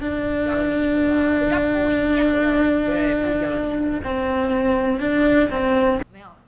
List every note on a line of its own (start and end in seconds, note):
0.00 4.00 D4
4.04 4.99 C4
4.99 5.49 D4
5.50 6.00 C4